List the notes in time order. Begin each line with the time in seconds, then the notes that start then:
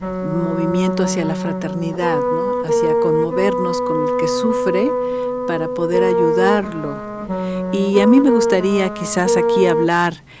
0.00 F#3
1.98 B3
2.66 A#3
3.28 B3
5.91 A#3
6.61 G#3
7.27 F#3
7.91 B3
8.25 A#3
8.57 G#3
9.23 A#3